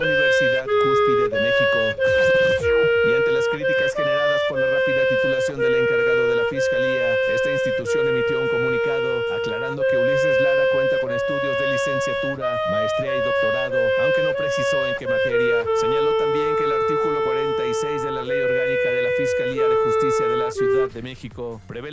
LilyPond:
\new Staff \with { instrumentName = "clarinet" } { \time 4/4 \tempo 4 = 92 c''4 gis'4 cis''4 c''4 | ais'4. c''8 d''4 c''4~ | c''8 ais'4. c''2 | ais'2. c''4~ |
c''4 cis''2 dis''4 | cis''4 c''4 cis''4 c''8 ais'8 | a'1 | b'2 a'4. g'8 | }